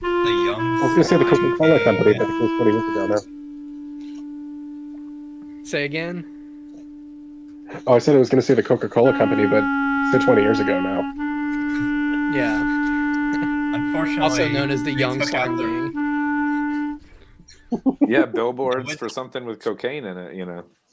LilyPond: \new Staff \with { instrumentName = "clarinet" } { \time 4/4 \tempo 4 = 113 f'4 e'4 f'4 ais'4 | e'2 d'2~ | d'1~ | d'1~ |
d'4 cis'2.~ | cis'4 d'2.~ | d'1~ | d'4 e'4 d'2 | }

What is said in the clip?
The young. I was going to say the Coca Cola King. company, but it was 20 years ago now. Say again. Oh, I said I was going to say the Coca Cola company, but you said 20 years ago now. Yeah. Unfortunately, Also known as the they Young took Slime out the- Gang. Yeah, billboards With- for something with cocaine in it, you know.